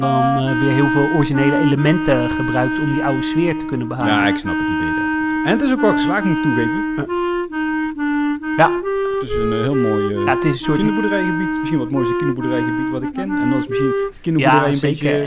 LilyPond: \new Staff \with { instrumentName = "clarinet" } { \time 4/4 \tempo 4 = 136 ais4 dis'2 d'4 | dis'1~ | dis'4 d'4 dis'2~ | dis'4 d'4 dis'2 |
f'4 dis'4 d'4 dis'8 f'8 | g'4 gis'4 g'4 f'4 | dis'2. f'4 | dis'4. d'16 c'16 d'4 g'4 | }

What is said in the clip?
dan eh, weer heel veel originele elementen gebruikt om die oude sfeer te kunnen behouden. Ja, ik snap het idee erachter. En het is ook wel geslaagd, moet ik toegeven. ja, Het is een eh, heel mooi ja, het is een soort kinderboerderijgebied. Misschien wat het mooiste kinderboerderijgebied wat ik ken. En dat is misschien kinderboerderij Ja, een zeker. beetje